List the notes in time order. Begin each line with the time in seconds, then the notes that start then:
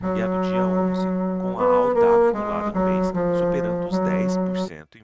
0.02 F#3
1.57 B3
1.94 A#3
2.32 G#3
2.73 F#3
3.13 F3
3.90 F#3